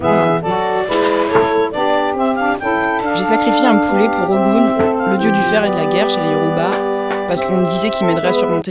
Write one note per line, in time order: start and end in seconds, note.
0.00 0.42 E3
0.00 0.43 B3
0.00 0.40 G#4
0.00 0.42 E5
0.40 0.88 F#3
0.40 0.83 A4
0.40 1.28 D5
0.48 0.86 F#4
0.86 1.30 G#3
0.86 1.72 E4
0.86 1.28 B4
1.28 1.74 A3
1.28 1.71 A4
1.28 1.71 C#5
1.71 2.14 B3
1.71 2.15 D4
1.71 2.60 G4
1.71 2.14 D5
2.14 2.57 C4
2.14 2.37 C4
2.14 2.35 E5
2.35 2.60 D4
2.35 2.57 F5
2.59 3.01 C#4
2.59 3.04 E4
2.59 3.87 A4
2.59 3.02 G5
3.01 3.87 D4
3.01 4.29 D4
3.01 4.29 F5
3.87 4.31 B3
3.87 4.74 G4
4.29 5.59 C4
4.29 4.74 C4
4.29 4.94 E5
4.75 5.17 A3
4.75 5.16 A4
4.98 5.18 F5
5.16 5.38 E3
5.16 7.97 G4
5.16 5.61 G5
5.40 5.60 F3
5.60 7.33 G3
5.60 7.34 B3
5.60 7.34 D5
7.34 8.20 C4
7.34 8.62 E5
7.99 8.21 A4
8.20 8.62 G#3
8.20 8.62 B3
8.20 8.62 B4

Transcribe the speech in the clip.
bag. J'ai sacrifié un poulet pour Ogun, le dieu du fer et de la guerre chez les Yoruba, parce qu'on me disait qu'il m'aiderait à surmonter